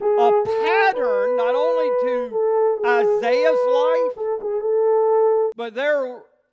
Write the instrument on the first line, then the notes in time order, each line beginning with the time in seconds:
horn
0.00 G#4
0.45 A4
0.93 B4
2.31 A4
2.77 G#4
3.21 B4
4.16 A4
4.41 G#4
4.61 A4